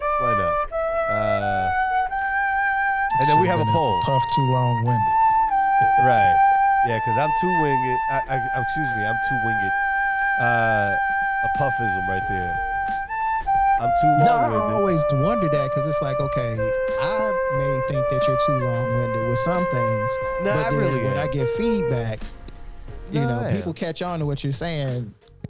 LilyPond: \new Staff \with { instrumentName = "flute" } { \time 4/4 \tempo 4 = 87 d''4 e''4 fis''4 g''4~ | g''8 a''8 ais''2 a''4 | g''2 a''2 | g''1~ |
g''2. a''8 g''8 | f''4 d''2. | c''2 d''4 c''4~ | c''2. ais'4 | }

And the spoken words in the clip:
why not? Uh, and then we have a poll. Puff too long winded. right. Yeah, because I'm too winged. I, I- excuse me, I'm too winged. Uh, a puffism right there. I'm too No, long I always wonder that because it's like, okay, I may think that you're too long winded with some things, No, but I then really when am. I get feedback, you No, know, people catch on to what you're saying